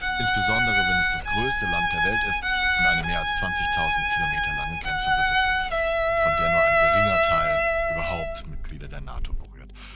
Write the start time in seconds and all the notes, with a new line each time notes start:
0.00 F#5
1.25 G#5
2.42 F#5
3.03 G#5
4.83 F#5
5.70 E5